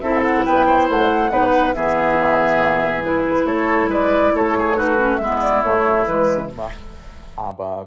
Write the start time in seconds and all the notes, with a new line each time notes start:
0.00 C4 E4 A4 E5
0.23 F#5
0.45 B3 B4 G5
0.66 C5
0.89 A3 F#5
1.30 B3 D#4 B4
1.74 E3 B3 G#4 E5
3.03 E4 B4
3.44 A3 A4 C#5
3.88 G#3 B4 D5
4.34 A3 A4 C#5
4.58 G#4
4.74 D#4 F#4 B4
4.97 C#4
5.17 G#3 B3 E4 E5
5.41 D5
5.62 A3 C#5
6.06 E3 G#3 B4